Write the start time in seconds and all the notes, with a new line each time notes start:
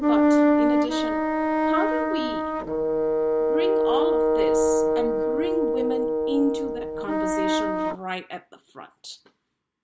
0.00 D4
0.88 D#4
2.66 D#3
7.06 D#4